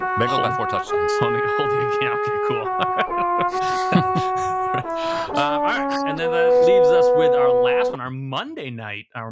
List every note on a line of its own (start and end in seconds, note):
0.00 0.86 F#4
0.88 2.64 G#4
2.64 3.08 F#4
3.09 3.52 F4
3.52 4.83 F#4
4.83 5.27 E4
5.32 5.73 D4
5.73 6.17 C#4
6.17 7.94 B3